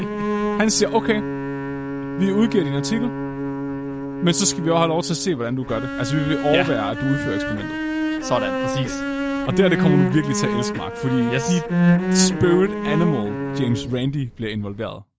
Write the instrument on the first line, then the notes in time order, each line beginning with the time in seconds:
cello
0.00 G#3
0.64 C#3
5.68 C#4
6.93 D4
7.60 D#4
8.20 C4
8.87 C#4
9.49 F#3
10.11 G#3
10.77 A#3
11.69 F3
11.99 F#3
12.32 D#3
12.64 G#3
13.25 C#3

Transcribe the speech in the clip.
han siger, okay, vi udgiver din artikel, men så skal vi også have lov til at se, hvordan du gør det. Altså, vi vil overvære, ja. at du udfører eksperimentet. Sådan, præcis. Og der det kommer du virkelig til at elske, Mark, fordi Yes. dit spirit animal, James Randi, bliver involveret.